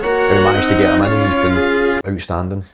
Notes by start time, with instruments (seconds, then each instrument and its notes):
0.00 bassoon A#3, cello F#4, violin C#5, oboe F#5
0.52 bassoon C4, cello D#4, violin D#5
1.02 bassoon C#4, cello F4, violin C#5, oboe F5
1.53 violin G#4